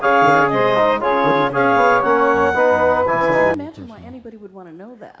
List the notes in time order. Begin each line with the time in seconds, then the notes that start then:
0.00 C#3 G#4 C#5 F5
0.48 G#3 C5 D#5
0.76 D#4
0.99 C#3 F4 G#4 C#5
1.51 C#4 G#4 C#5 F5
1.75 B3
2.02 A#3 C#4 F#5
2.53 B3 D#4 B4
3.05 E3 E4 G#5
3.32 D#4